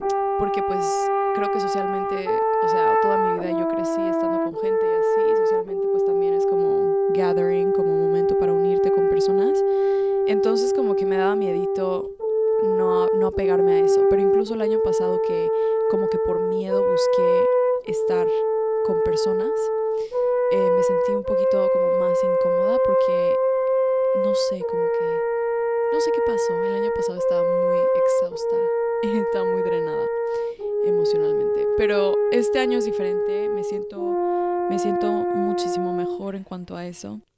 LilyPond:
\new Staff \with { instrumentName = "horn" } { \time 4/4 \tempo 4 = 53 g'2 a'4 e'4 | a'4 g'2.~ | g'2~ g'8. a'4 g'16~ | g'8. a'2 b'4 a'16~ |
a'4.~ a'16 b'4 c''4~ c''16~ | c''4.~ c''16 ais'2~ ais'16 | c''4 ais'2 gis'4~ | gis'2 f'2 | }